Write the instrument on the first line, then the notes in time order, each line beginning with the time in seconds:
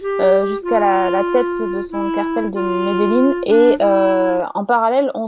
clarinet
0.00 G4
0.62 F4
1.89 E4
2.52 F4
3.46 D4
3.78 E4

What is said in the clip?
euh, jusqu'à la, la tête de son cartel de Medellin et euh, en parallèle on